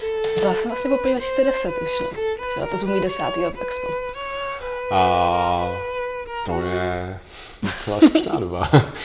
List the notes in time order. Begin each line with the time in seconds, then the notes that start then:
0.00 A4
0.69 B4
1.19 C5
1.66 B4
2.15 A4
2.38 B4
2.61 A#4
2.84 B4
3.06 C#5
3.55 B4
4.14 C#5
4.60 B4
5.30 A#4
5.57 B4
6.25 A#4
6.50 F#4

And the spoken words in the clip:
Byla jsem vlastně poprvé 2010 už, no. Takže to můj desátý WebExpo. A to je docela slušná doba.